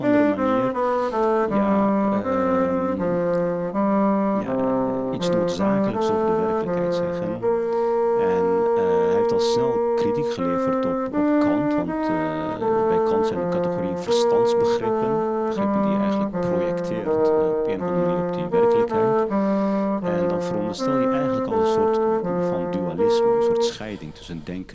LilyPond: \new Staff \with { instrumentName = "bassoon" } { \time 4/4 \tempo 4 = 81 d'8 c'8 b8 a8 g4 c'4 | f4 g4 c4 f8 g8 | a4 f4 ais2~ | ais2 c'4 d'4 |
dis'4 a4 f4 ais4 | a4 g4 f4 dis4 | f4 ais8 a8 g4 f4 | c'4 a4 f4 ais4 | }